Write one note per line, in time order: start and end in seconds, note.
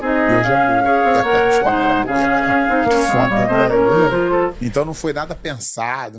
0.00 0.41 C4
0.00 0.42 D#4
0.00 0.82 G#4
0.00 0.43 D#5
0.43 1.04 C#4
0.43 0.84 C#4
0.43 1.23 F5
0.84 1.23 G#4
0.84 1.65 C#5
1.04 1.22 C4
1.22 1.63 A#3
1.22 1.64 A#4
1.22 2.05 F#5
1.63 2.04 G#3
1.63 2.07 D#4
1.63 2.05 C5
2.05 2.47 C#3
2.05 2.67 C#4
2.05 2.87 G#4
2.05 3.29 F5
2.47 2.67 C#4
2.67 2.84 C4
2.67 2.87 D#4
2.84 3.04 A#3
2.84 3.08 C#4
2.84 3.47 C#5
3.08 3.28 G#3
3.08 3.29 C4
3.28 3.48 G3
3.28 3.48 A#3
3.28 3.70 D#5
3.47 3.68 A3
3.47 3.69 C4
3.47 3.68 C5
3.68 4.09 A#3
3.68 3.88 C#4
3.68 4.31 A#4
3.68 4.09 C#5
3.88 4.09 D#4
4.09 4.52 F3
4.09 4.51 F4
4.09 4.50 C5
4.31 4.51 A4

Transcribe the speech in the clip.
E hoje é boa. E a Califórnia era boa e agora é ruim. Foda, né? É verdade. Então não foi nada pensado.